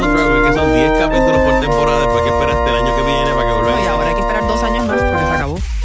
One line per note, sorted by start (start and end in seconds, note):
0.00 0.55 D4
0.00 0.54 F4
0.00 1.09 A#4
0.00 0.55 F5
0.55 1.64 D#4
0.55 1.11 D#4
0.55 1.09 G5
1.09 1.64 C4
1.09 1.64 C5
1.09 1.61 A5
1.61 4.89 A#3
1.61 4.88 F4
1.61 5.42 D5
1.61 4.86 A#5
4.88 5.42 B3
4.88 5.12 G4
4.88 5.42 G5
5.12 5.39 F4